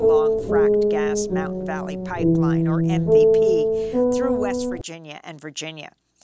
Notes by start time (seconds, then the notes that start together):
0.00 A3
0.47 G#3
1.29 F#3
2.19 E3
3.06 A3
3.92 B3